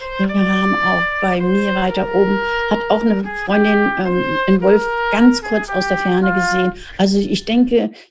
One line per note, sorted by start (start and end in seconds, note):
0.00 0.27 C5
0.28 1.36 D5
1.39 1.88 C5
1.88 3.23 A#4
3.24 3.49 G#4
3.49 4.03 G4
4.04 4.58 C5
4.61 5.42 A#4
5.42 5.67 G#4
5.67 6.21 G4
6.21 6.75 F4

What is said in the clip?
Wir haben auch bei mir weiter oben, hat auch eine Freundin ähm, einen Wolf ganz kurz aus der Ferne gesehen. Also ich denke,